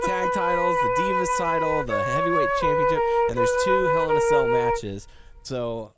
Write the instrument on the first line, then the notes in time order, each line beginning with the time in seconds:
flute
0.00 B4
1.88 C#5
2.61 B4
2.94 A#4
3.35 B4
4.07 A#4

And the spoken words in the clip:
tag titles, the Divas title, the Heavyweight Championship, and there's two Hell in a Cell matches. So,